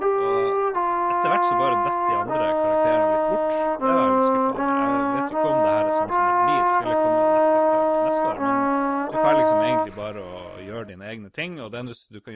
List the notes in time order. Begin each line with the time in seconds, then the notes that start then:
0.00 G4
0.74 F4
2.29 D#4
3.79 C4
4.56 C#4
5.31 D#4
6.08 F4
6.83 D#4
8.36 C#4
9.12 D#4